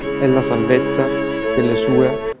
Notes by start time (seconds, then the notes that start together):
0.00 C#3 G#3 E4 C#5
1.42 A3